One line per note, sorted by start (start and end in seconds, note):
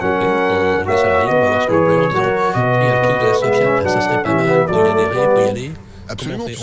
0.00 0.86 F#3
0.00 0.85 C#4
0.00 0.85 A#4
0.00 0.85 F#5
0.85 1.29 A#3
0.85 1.68 F#4
0.85 1.29 C#5
0.85 1.26 E5
1.26 1.68 B3
1.26 2.13 B4
1.26 1.69 D#5
1.68 2.10 E3
1.68 2.11 G#4
1.68 2.53 C#5
2.12 2.54 F#3
2.12 3.42 F#4
2.12 2.55 A#4
2.53 2.97 B2
2.53 4.06 B4
2.53 3.38 D#5
3.01 3.20 B3
3.20 3.40 A3
3.40 3.82 G#3
3.40 3.62 B3
3.40 3.83 E5
3.62 3.83 C#4
3.82 4.24 F#3
3.82 4.23 D4
3.82 4.24 F#5
4.06 4.27 A4
4.23 4.67 E3
4.23 4.44 C#4
4.23 4.68 G4
4.23 4.67 E5
4.47 4.68 B3
4.67 5.11 F#3
4.67 5.13 A3
4.67 5.09 A4
4.67 5.52 D5
5.09 5.53 G3
5.09 5.55 B3
5.09 5.52 G4